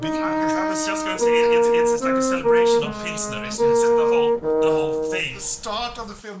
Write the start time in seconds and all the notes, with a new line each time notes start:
0.00 D#4
1.19 A#3
1.99 C4
2.43 A#3
2.82 G#3
3.57 A#3
4.41 D#3